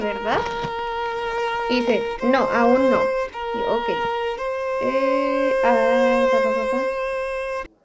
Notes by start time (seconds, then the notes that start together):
0.00 A#4
2.19 C5
3.32 A#4
4.37 C5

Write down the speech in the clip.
¿verdad? Y dice, no, aún no. Y yo, ok. Eh, ah, pa, pa, pa,